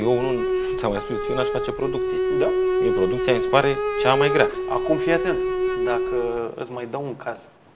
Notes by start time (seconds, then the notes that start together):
0.00 F#4
0.93 G#4
1.80 F#4
3.60 G#4
4.52 F#4